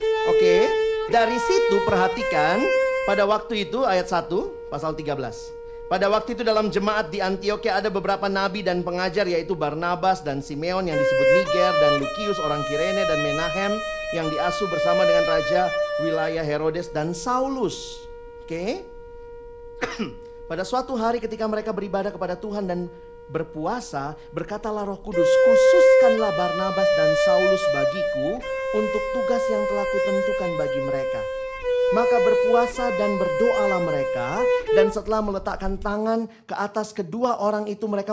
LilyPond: \new Staff \with { instrumentName = "violin" } { \time 4/4 \tempo 4 = 55 a'4 ais'4 c''4 ais'4~ | ais'1~ | ais'2 c''8 d''8 dis''4~ | dis''4 d''2 ais'4~ |
ais'1~ | ais'2. c''4 | d''2 c''2~ | c''4 b'4 c''4. b'16 a'16 | }